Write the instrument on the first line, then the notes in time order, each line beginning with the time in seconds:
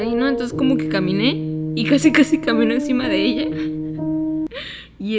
tuba
0.00 A#3
0.52 D#3
2.03 D#4
2.51 D4
3.02 D#4
3.48 D#3
3.97 D#4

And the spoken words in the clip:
ahí, ¿no? Entonces como que caminé y casi, casi camino encima de ella. Y